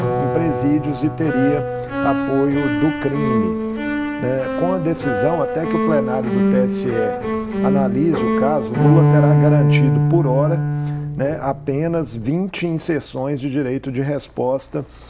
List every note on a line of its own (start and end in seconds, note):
0.00 1.25 B2
1.25 1.88 B3
1.88 2.51 C#4
2.53 3.14 D4
3.14 3.76 A3
3.76 4.38 D4
4.38 5.01 C4
5.02 5.63 B3
5.63 6.26 A3
6.27 6.89 G3
6.90 7.21 B3
7.22 7.51 A3
7.51 8.14 G3
8.17 8.75 A3
8.75 11.25 D3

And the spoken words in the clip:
em presídios e teria apoio do crime. Né? Com a decisão, até que o plenário do TSE analise o caso, Lula terá garantido por hora né, apenas 20 inserções de direito de resposta